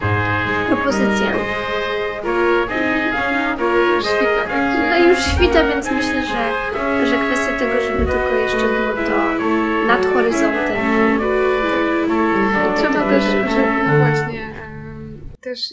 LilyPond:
<<
  \new Staff \with { instrumentName = "trumpet" } { \time 4/4 \tempo 4 = 134 c''4. cis''8 dis''2~ | dis''4 cis''4 dis''4 f''4 | cis''4 dis''4 f''2 | g''16 fis''8. gis''2 e''4~ |
e''2 dis''2 | e''4 cis''4. d''8 e''4~ | e''4 d''2 cis''4 | d''4 e''2 fis''4 | }
  \new Staff \with { instrumentName = "oboe" } { \time 4/4 gis'2 ais'4 c''4~ | c''4 ais'4 gis'2 | ais'4 c''8 ais'8 gis'2 | ais'4 gis'4 c''4 cis''4~ |
cis''2 b'2~ | b'4 a'2 gis'4 | a'4 b'2 a'4~ | a'4 b'4 a'2 | }
  \new Staff \with { instrumentName = "viola" } { \time 4/4 dis'2. gis'4~ | gis'4 f'4 dis'4 cis'8 dis'8 | f'4 gis'4 cis'2~ | cis'4 dis'4 gis'2~ |
gis'4 fis'2. | e'2 fis'4 e'8 d'8 | cis'4 fis'4 e'2 | d'2 cis'4 a4 | }
  \new Staff \with { instrumentName = "double bass" } { \time 4/4 gis,4 gis4 g4 gis4~ | gis4 ais4 c'4 cis'4 | ais4 gis4 cis'4 c'4 | ais4 c'4 gis4 cis'4~ |
cis'4 ais4 b4 a4 | gis4 a4 fis4 cis'8 b8 | a2 gis4 a8 g8 | fis4 g4 a4 d4 | }
>>